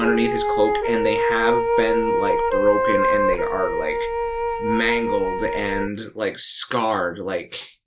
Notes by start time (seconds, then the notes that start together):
0.00 G#4
0.82 A#4
2.50 C5
3.36 A#4